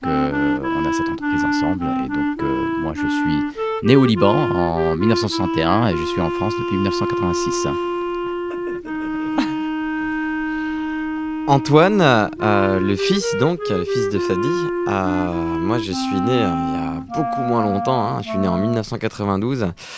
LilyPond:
\new Staff \with { instrumentName = "clarinet" } { \time 4/4 \tempo 4 = 102 c'8 d'8 e'4 d'4 c'8 d'8 | e'4 d'4 a'8 g'8 f'4 | g'8 f'8 e'4 f'2~ | f'2. dis'4~ |
dis'1~ | dis'4 f'4 g'8 ais'8 gis'8 g'8 | f'4. d'8 e'4 c'4~ | c'4 ais2 a4 | }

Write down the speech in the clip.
euh, on a cette entreprise ensemble, et donc euh, moi je suis né au Liban en 1961 et je suis en France depuis 1986. Antoine, euh, le fils, donc, le fils de Fadi, euh, moi je suis né euh, il y a beaucoup moins longtemps, hein. je suis né en 1992